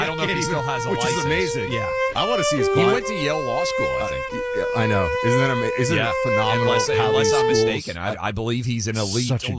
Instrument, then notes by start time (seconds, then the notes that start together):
violin
0.00 A#4
1.69 C5
2.15 D5
2.58 G4
3.01 C5
4.30 B4
6.03 C5
6.44 B4
6.86 A4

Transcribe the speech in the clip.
I don't know if he still has a which license. is amazing. Yeah. I want to see his. he went to Yale Law School, I think. Yeah, I know. Isn't that amazing? Isn't yeah, it phenomenal? Unless, unless I'm schools- mistaken, I, I believe he's an elite law